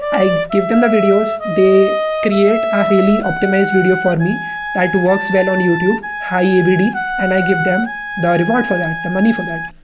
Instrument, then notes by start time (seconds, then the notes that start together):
clarinet
0.00 D5
0.49 E5
1.39 D#5
2.30 E5
3.22 F#5
4.18 G#5
5.07 A5
6.01 G#5
6.93 F#5
7.85 G#5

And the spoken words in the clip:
I give them the videos they create a really optimise video for me that works well on YouTube high A B D and I give them the reward for that the money for that